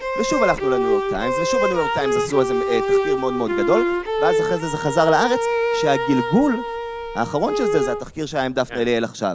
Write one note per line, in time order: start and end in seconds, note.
0.00 0.57 C5
0.58 1.16 G4
1.20 1.74 C5
1.74 2.01 A#4
2.01 2.29 G#4
2.32 3.46 G4
3.46 4.03 F4
4.05 4.59 A4
4.59 7.45 A#4
7.45 8.02 G#4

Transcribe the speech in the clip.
ושוב הלכנו לניו יורק טיימס, ושוב הניו יורק טיימס עשו איזה אה, תחקיר מאוד מאוד גדול, ואז אחרי זה זה חזר לארץ, שהגלגול האחרון של זה, זה התחקיר שהיה עם דפנה ליאל עכשיו.